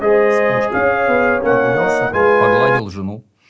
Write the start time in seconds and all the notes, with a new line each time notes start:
0.00 G#3 G#4 C5 D#5
0.73 C#4 C#5 F5
1.07 B3
1.41 A#3 C#4 F#5
1.77 D#4
2.12 G#3 F4 B4 G#5